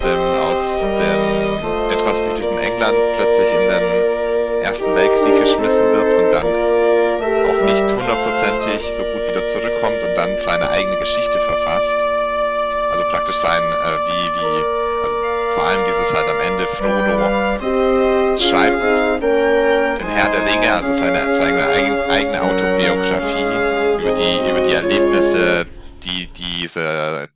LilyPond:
<<
  \new Staff \with { instrumentName = "violin" } { \time 4/4 \tempo 4 = 75 dis''2. d''4~ | d''2 ais'4 c''4 | d''4 e''4 f''8. dis''16 d''4~ | d''1~ |
d''2. f''4~ | f''4 g''8 f''8 dis''4 f''4 | g''4 gis''4 f''2 | fis''8 f''16 fis''16 f''4 dis''4 cis''4 | }
  \new Staff \with { instrumentName = "viola" } { \time 4/4 c''4 ais'4 c''4 ais'4~ | ais'2 g'4 a'4 | ais'2 c''4 ais'4~ | ais'4 d''2.~ |
d''1~ | d''2 c''4 gis'4 | ais'4 c''4 gis'2 | ais'4 gis'4. fis'8 f'4 | }
  \new Staff \with { instrumentName = "horn" } { \time 4/4 g'2 f'2~ | f'2 dis'2 | f'4 g'4 f'2~ | f'1~ |
f'2 ais'2~ | ais'4 b'4 g'4 f'8 dis'8 | cis'4 dis'4 cis'2~ | cis'2 c'4 gis4 | }
  \new Staff \with { instrumentName = "bassoon" } { \time 4/4 c'4 g4 a4 ais4~ | ais2 dis'8 d'8 c'4 | ais4 a8 g8 a4 ais4~ | ais1~ |
ais1~ | ais4 g4 c'4 cis'8 c'8 | ais4 gis4 cis'4 cis4 | fis4 gis4 gis,4 cis4 | }
>>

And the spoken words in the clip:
dem, aus dem etwas behüteten England plötzlich in den Ersten Weltkrieg geschmissen wird und dann auch nicht hundertprozentig so gut wieder zurückkommt und dann seine eigene Geschichte verfasst. Also praktisch sein, äh, wie, wie, also vor allem dieses halt am Ende, Frodo schreibt den Herr der Ringe, also seine, seine eigene Autobiografie über die, über die Erlebnisse, die diese,